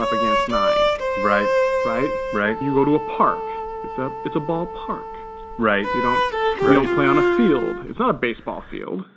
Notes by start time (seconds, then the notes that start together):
0.00 C#5
0.49 D5
0.99 C5
2.43 A4
5.83 B4
6.31 A4
6.58 G4
6.85 F4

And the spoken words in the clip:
up against nine, Right. right? Right. You go to a park. It's a it's a ballpark. Right. You don't Right. you don't play on a field. It's not a baseball field.